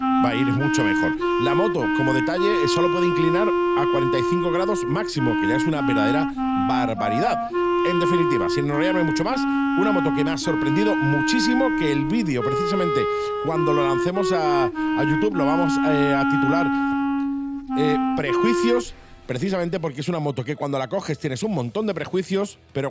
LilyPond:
\new Staff \with { instrumentName = "clarinet" } { \time 4/4 \tempo 4 = 102 c'8 cis'8 dis'4 f'4 dis'4 | f'1~ | f'8. dis'4 cis'4 c'4 ais16~ | ais8. f'2 dis'4 cis'16~ |
cis'4.~ cis'16 dis'2~ dis'16~ | dis'4 gis'2 f'4 | fis'8 f'8 dis'4 cis'2~ | cis'2 c'4 f'4 | }